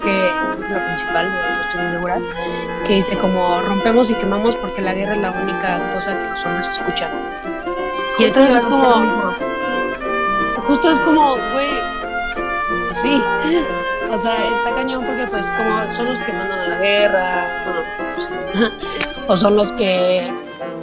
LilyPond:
\new Staff \with { instrumentName = "oboe" } { \time 4/4 \tempo 4 = 102 dis'4 gis'2~ gis'8 ais'8 | b'1~ | b'4 g'2.~ | g'4 c''4. ais'4. |
c''4 d''4 ais'4 dis''4~ | dis''8 f''8 d''4 ais'4 c''4 | ais'4. gis'8 g'4 gis'4~ | gis'1 | }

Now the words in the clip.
que película principal, no estoy muy segura, que dice como rompemos y quemamos porque la guerra es la única cosa que los hombres escuchan. Y entonces es como, lo justo es como, güey, pues sí. O sea, está cañón porque pues como son los que mandan a la guerra, bueno, o son los que,